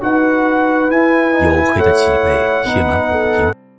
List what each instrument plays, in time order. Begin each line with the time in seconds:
0.00 tuba D#4, trombone F#4, horn B4, trumpet F#5
0.89 trombone E4, tuba E4, trumpet G#5
1.32 trombone D#4
1.55 trombone E4
1.76 tuba A3, horn C#5, trumpet F#5
2.64 tuba B3, trombone D#4, horn B4
3.11 horn A4